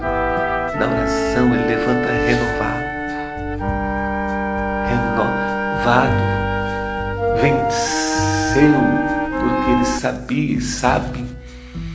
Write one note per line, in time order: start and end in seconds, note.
0.00 0.71 E3
0.00 0.72 B3
0.00 0.71 G4
0.00 1.42 E5
0.72 1.45 A3
0.72 1.43 C#4
0.72 3.58 A4
1.42 3.59 D3
1.42 7.86 D4
1.42 3.57 F#5
3.58 7.16 G3
3.58 9.30 A#4
3.58 7.15 G5
7.15 7.89 A#3
7.15 7.84 F5
7.84 9.99 D#4
7.84 8.58 D#4
7.84 9.27 G5
8.58 9.30 D4
9.30 9.99 C4
9.30 9.99 C5
9.30 9.99 G#5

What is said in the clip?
da oração, ele levanta renovado renovado, venceu, porque ele sabia e sabe